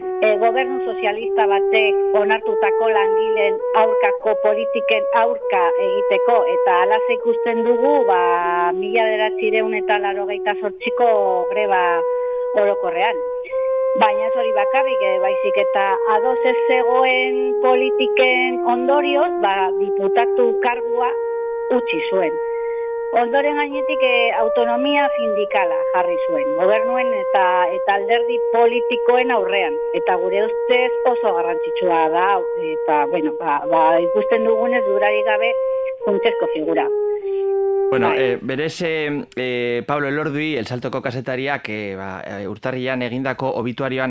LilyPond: \new Staff \with { instrumentName = "horn" } { \time 4/4 \tempo 4 = 50 fis'4 g'4 a'4 b'8 cis''8~ | cis''8 b'4. ais'4 fis'4~ | fis'4 b'2~ b'16 c''8.~ | c''4~ c''16 ais'4 gis'4 f'8.~ |
f'16 g'4 ais'2~ ais'8 c''16~ | c''16 d''4 c''2 ais'8.~ | ais'1 | c''2 ais'8 gis'8 g'4 | }